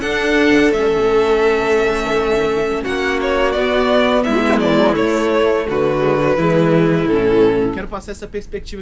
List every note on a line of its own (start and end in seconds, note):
0.00 0.71 D4
0.00 0.74 D4
0.00 2.82 A4
0.00 0.71 F#5
0.71 2.82 A3
0.71 3.55 C#4
0.71 2.84 E5
2.82 3.55 A#3
2.82 4.23 F#4
2.82 3.19 F#5
3.21 3.52 C#5
3.52 4.25 B3
3.52 4.92 B3
3.52 4.22 D5
4.24 4.96 G#3
4.24 5.66 E4
4.24 4.59 E5
4.59 4.95 D5
4.92 5.98 A3
4.92 5.66 A3
4.92 5.66 C#5
5.68 6.37 D3
5.68 6.36 F#4
5.68 7.07 B4
5.99 6.17 G#3
6.17 6.35 F#3
6.36 7.05 E3
6.36 7.09 G#3
6.36 7.77 E4
7.05 7.76 A2
7.05 7.80 C#4
7.05 7.77 A4